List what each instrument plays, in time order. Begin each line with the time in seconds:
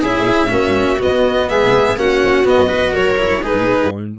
0.00 tuba C#4, cello E4, viola G#4, violin E5
0.48 tuba A#3, cello C#4, viola F#4
0.99 cello B3, tuba B3, violin D#5
1.49 tuba G#3, viola G#4, violin E5
1.96 tuba A#3, cello C#4, viola F#4, violin F#5
2.44 cello B3, tuba B3, violin D#5
2.66 cello F#4, viola B4
2.91 tuba F#3, viola A#4, violin C#5
3.17 cello E4
3.42 tuba G#3, cello D#4, viola G#4, violin B4